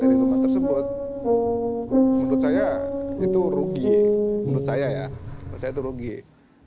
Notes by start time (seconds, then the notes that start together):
0.00 C4
0.61 C#4
1.24 A#3
1.91 C4
2.54 C#4
3.19 F#3
3.82 G#3
4.44 C#3